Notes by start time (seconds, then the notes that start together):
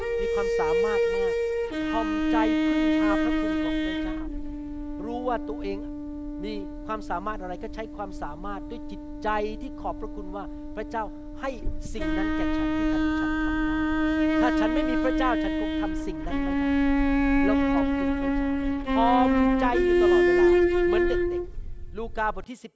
0.00 A#4
1.70 D#4
4.26 D4
11.98 D#4
16.29 C#4
18.85 C4
19.73 F4